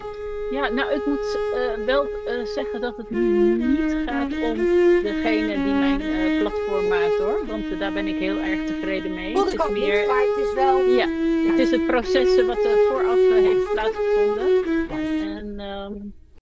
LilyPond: \new Staff \with { instrumentName = "viola" } { \time 4/4 \tempo 4 = 125 gis'1~ | gis'2~ gis'8 f'4 dis'8~ | dis'8 cis'8 dis'8 f'4 dis'4 cis'8~ | cis'8 dis'4 gis'2 dis'8~ |
dis'1 | gis'2 fis'4 e'4~ | e'4 fis'4 gis'4 fis'4~ | fis'8 gis'16 a'16 gis'4 fis'8 e'8 dis'4 | }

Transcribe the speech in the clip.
Ja, nou, ik moet uh, wel uh, zeggen dat het nu niet gaat om degene die mijn uh, platform maakt hoor. Want daar ben ik heel erg tevreden mee. Voel ik ook meer... niet, maar het is wel. Ja, Juist. het is het proces wat vooraf heeft plaatsgevonden. Juist. En um,